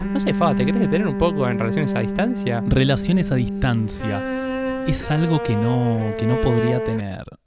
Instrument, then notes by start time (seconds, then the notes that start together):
cello
0.00 G3
4.00 C4
5.02 A#3
6.00 A3